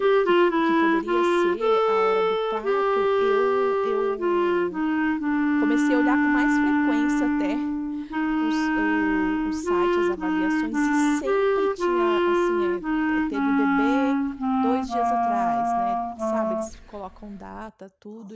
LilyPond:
\new Staff \with { instrumentName = "clarinet" } { \time 4/4 \tempo 4 = 115 g'8 f'8 e'4 f'4 a'4~ | a'4 g'2. | f'4 dis'4 d'2~ | d'2.~ d'8 dis'8~ |
dis'2~ dis'8 f'4 dis'8~ | dis'8 d'4 g'4 f'4.~ | f'8 dis'4 cis'2 c'8~ | c'8 ais2~ ais8 a4 | }